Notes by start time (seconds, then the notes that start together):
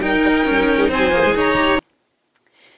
0.00 D#4 A#4 G5
0.45 C#4
0.89 C4 C5 G#5
1.11 A#3 G#4
1.24 G#3
1.34 D#4 C#5 A#5
1.57 G4